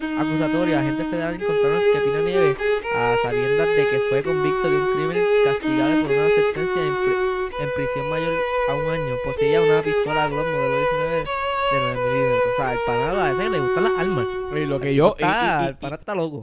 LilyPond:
\new Staff \with { instrumentName = "violin" } { \time 4/4 \tempo 4 = 128 dis'2. gis'4~ | gis'4 g'8 gis'8 ais'4 gis'4~ | gis'4 fis'2 gis'4 | dis'4 gis'4 fis'2 |
b'1 | a'4 gis'8 ais'8 b'2 | cis''4. b'4. ais'4 | fis'1 | }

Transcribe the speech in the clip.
Acusatorio, agentes federales encontraron que Pina Nieves, a sabiendas de que fue convicto de un crimen castigable por una sentencia en, pri- en prisión mayor a un año, poseía una pistola Glock modelo 19 de 9 milímetros. O sea, el pana parece que le gustan las armas. Y lo que El yo. está- y- y- el pana está loco.